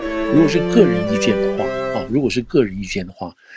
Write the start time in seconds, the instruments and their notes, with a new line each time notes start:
0.00 cello A3, viola E4, violin A4 C#5
0.27 cello G3
0.52 cello F3, viola F4, violin D5
1.05 cello G3, viola G4, violin B4
1.57 cello C3, violin C5 E5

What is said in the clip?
如果是个人意见的话，啊，如果是个人意见的话，